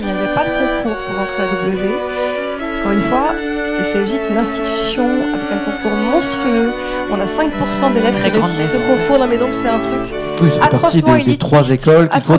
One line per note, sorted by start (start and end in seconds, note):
0.00 0.86 B3
0.00 0.42 D4
0.00 0.86 D5
0.00 0.84 G5
0.42 0.85 E4
0.84 1.71 A#3
0.84 2.59 F#4
0.84 1.71 C#5
0.84 1.69 F#5
1.72 2.35 B3
1.72 2.58 B4
1.72 2.58 D5
2.35 3.21 C#4
2.58 3.42 E4
2.58 5.81 A4
2.58 3.22 E5
3.22 4.08 D4
3.22 4.08 F#5
3.42 4.05 D4
4.05 4.95 A3
4.05 4.91 C#4
4.05 4.93 E5
4.93 5.37 D4
4.93 5.79 D4
4.93 7.50 F#5
5.37 5.80 C#4
5.79 6.22 B3
5.79 6.65 C#4
5.79 6.62 C#5
6.22 6.65 A#3
6.62 7.07 B3
6.62 9.22 D4
6.62 7.48 F#4
7.08 7.51 A3
7.51 8.36 G3
7.51 8.36 B4
7.51 7.95 E5
7.95 8.14 F#5
8.14 8.35 G5
8.35 9.22 A3
8.35 9.64 A4
8.35 9.21 F#5
9.23 10.09 A2
9.23 10.08 C#4
9.23 10.09 E5
9.66 10.09 G4
10.08 10.95 D3
10.08 10.94 A3
10.08 10.96 F#4
10.08 10.97 D5